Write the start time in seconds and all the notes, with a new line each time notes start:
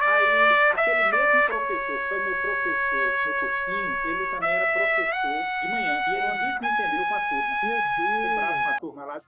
0.00 D5
0.76 E5
1.11 D5
1.50 C#5
4.41 E5
5.12 F#5
6.62 G#5